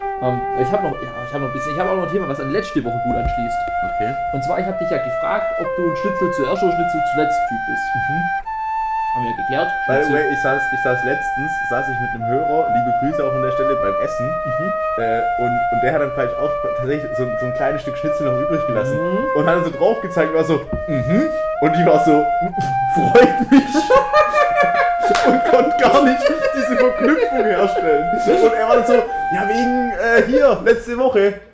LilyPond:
\new Staff \with { instrumentName = "flute" } { \time 4/4 \tempo 4 = 64 g'4 d''2 f''4~ | f''4 e''4 c''4 f''4 | g''4 a''4 g''2~ | g''4 f''4 d''4 dis''4 |
f''4 d''4 dis''4 d''4 | c''4 cis''4 dis''4 f''4 | g''4 gis''4 f''2 | dis''4 f''2 g''4 | }